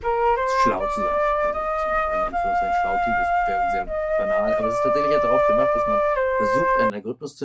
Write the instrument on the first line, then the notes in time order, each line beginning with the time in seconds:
flute
0.02 A#4
0.36 C5
0.78 D5
1.52 D#5
2.31 F5
3.86 D#5
4.61 D5
6.15 C5